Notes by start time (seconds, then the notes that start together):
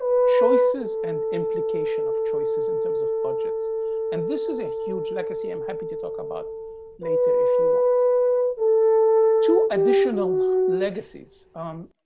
0.00 B4
0.77 A4
7.01 B4
8.57 A4
9.72 G4
10.12 F#4